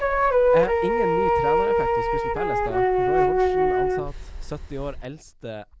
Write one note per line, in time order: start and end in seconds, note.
0.00 0.31 C#5
0.31 0.65 B4
0.66 2.34 A#4
2.34 2.68 G#4
2.69 4.04 F#4